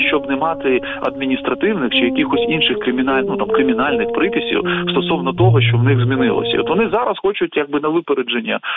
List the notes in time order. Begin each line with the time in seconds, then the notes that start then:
0.00 C#4
1.91 C4
2.32 A#3
2.70 G#3
3.08 G3
3.46 A3
3.87 A#3
4.60 F3
5.37 A#2
6.16 A#3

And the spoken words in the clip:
щоб не мати адміністративних чи якихось інших криміналь, ну там кримінальних приписів стосовно того, що в них змінилося. От вони зараз хочуть якби на випередження